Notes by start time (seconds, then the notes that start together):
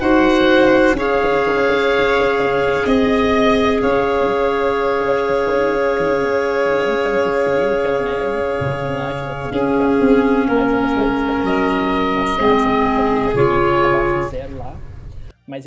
0.00 D#4 F#4 C5 F#5
0.92 C#4 G#4 C#5
0.98 F5
2.85 C4 D#5
3.81 C#4 C#5 F5
8.60 C#3
9.50 C#4 G#4
10.00 C4
10.48 A#3 A#4
10.95 G#3
11.43 F#3 D#5
12.37 G#3 C4 G#4
13.34 C#3 F4 C#5